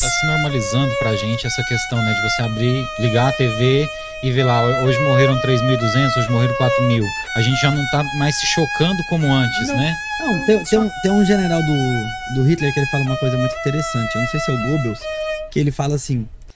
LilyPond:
\new Staff \with { instrumentName = "violin" } { \time 4/4 \tempo 4 = 124 f''4 cis''2 fis''4 | f''4 dis''2.~ | dis''4 e''4 cis''4 dis''4 | e''4 cis''4. a''8 fis''8 f''8 |
fis''8 gis''2~ gis''8 fis''4 | gis''2 fis''2~ | fis''2 gis''4 dis''4 | e''2. dis''4 | }